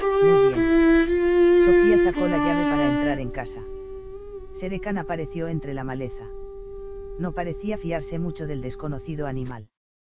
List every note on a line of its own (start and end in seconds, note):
0.00 0.53 G4
0.55 1.07 E4
1.07 2.12 F4
2.15 3.17 D4
3.17 9.49 G4